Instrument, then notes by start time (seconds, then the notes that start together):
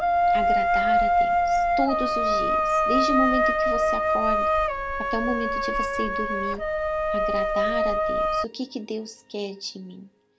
flute
0.00 F5
1.87 D#5
4.67 C#5
6.58 D#5